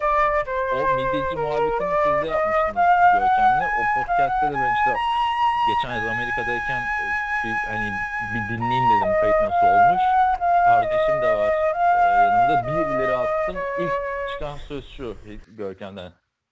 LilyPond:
\new Staff \with { instrumentName = "flute" } { \time 4/4 \tempo 4 = 133 d''4 c''2 ais'4 | d''4 dis''4 f''4 fis''4 | gis''4 f''8 fis''8 gis''4 ais''4~ | ais''4 gis''2.~ |
gis''2. ais''4 | dis''4 f''4 fis''4 f''4 | dis''2 f''2 | dis''2 cis''2 | }